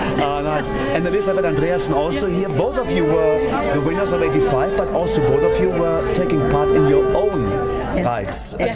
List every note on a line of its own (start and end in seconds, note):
0.03 2.84 G4
2.84 3.55 A4
3.59 5.01 G4
5.01 5.71 A4
5.71 7.84 G4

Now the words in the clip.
Ah, nice. And Elisabeth Andreassen also here. Both of you were the winners of 85, but also both of you were taking part in your own rights at Yeah.